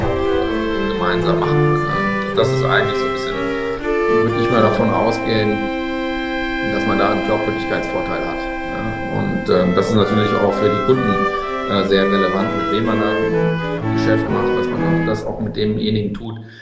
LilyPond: <<
  \new Staff \with { instrumentName = "oboe" } { \time 4/4 \tempo 4 = 126 c''2. d''4~ | d''4 e''2. | d''4 g''2.~ | g''1~ |
g''1 | e''4 f''4 e''4 d''4 | e''4 d''4 e''4 c''4 | b'4 a'4 b'4 gis'4 | }
  \new Staff \with { instrumentName = "viola" } { \time 4/4 g'4 a'2. | b'4 c''2 ais'4 | a'4 d''4 c''2~ | c''1~ |
c''1~ | c''4 d''4 c''4 d''4~ | d''8 c''8 b'2~ b'8 a'8~ | a'8 gis'8 e'4 fis'4 e'4 | }
  \new Staff \with { instrumentName = "viola" } { \time 4/4 e'2 f'2 | g'1 | f'2 e'2~ | e'1~ |
e'1 | a'4 g'2.~ | g'4. fis'8 e'2~ | e'8 d'8 cis'4 b2 | }
  \new Staff \with { instrumentName = "double bass" } { \time 4/4 c'8 b8 a8 g8 f8 e8 d4 | g4 c4 c'4 cis'4 | d'8 a8 ais8 g8 c'2~ | c'1~ |
c'1~ | c'4 b4 c'4 b4 | c'4 g4 gis4 a4 | e4 a,4 dis4 e4 | }
>>